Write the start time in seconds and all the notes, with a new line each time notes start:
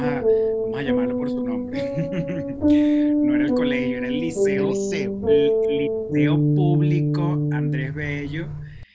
0.00 B3
0.20 A3
0.85 B3
1.72 C#4
2.61 D4
3.48 B3
4.35 G3
5.23 A3
6.09 D3